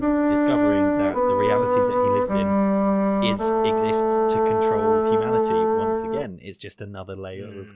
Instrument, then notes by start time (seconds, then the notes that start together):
bassoon
0.00 D4
1.13 B3
2.27 G3
3.38 A3